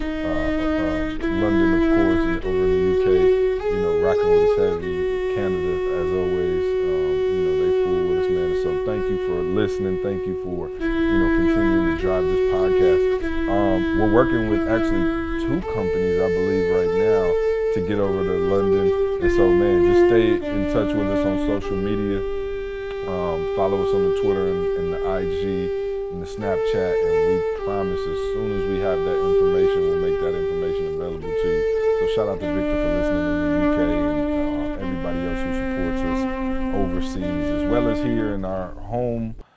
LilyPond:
\new Staff \with { instrumentName = "viola" } { \time 4/4 \tempo 4 = 50 dis'4 e'4 fis'4 gis'4 | fis'1~ | fis'4 e'4 fis'4 e'4~ | e'4 a'2 g'4 |
f'4 d'4 g'2~ | g'2 a'4 g'4~ | g'2 a'4 d'4~ | d'4 c'2 d'4 | }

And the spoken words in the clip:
uh, um, London, of course, and over in the UK you know, rocking with us heavy. Canada, as always, um, you know, they fool with us, man. And so thank you for listening. Thank you for, you know, continuing to drive this podcast. Um, we're working with actually two companies, I believe, right now to get over to London. And so, man, just stay in touch with us on social media. Um, follow us on the Twitter and, and the IG and the Snapchat, and we promise as soon as we have that information, we'll make that information available to you. So shout out to Victor for listening in the UK and uh, everybody else who supports us overseas, as well as here in our home